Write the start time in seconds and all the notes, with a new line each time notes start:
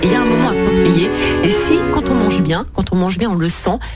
0.00 D3 D4 F#4 B4
0.28 E3
0.48 F#3 C#4 A4
0.99 B2 D4 G#4
1.50 C#3 C#4 F4
1.77 B3
2.00 F#2 A#3 C#4 F#4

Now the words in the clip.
Il y a un moment approprié. Et si, quand on mange bien, quand on mange bien, on le sent,